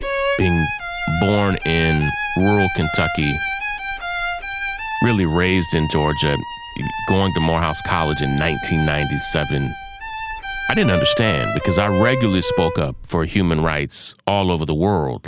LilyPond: \new Staff \with { instrumentName = "violin" } { \time 4/4 \tempo 4 = 150 cis''4 gis''4 f''2 | g''4 gis''4 g''4 f''4 | g''4 gis''8 g''8 f''4 g''4 | a''4 ais''2.~ |
ais''4 a''4 ais''4 g''4~ | g''1~ | g''4 a''4 g''4 d''4 | e''4 c''2 b'4 | }